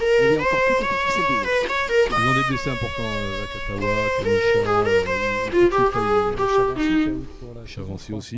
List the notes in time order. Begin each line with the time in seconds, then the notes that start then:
0.00 A#4
0.39 C5
0.81 C#5
1.44 B4
1.68 C#5
1.89 A#4
2.11 D#5
2.51 C#5
3.81 C5
4.24 A#4
4.65 G#4
4.85 A#4
5.06 C5
5.52 F4
5.71 G4
5.92 G#4
6.37 G4
6.76 D#4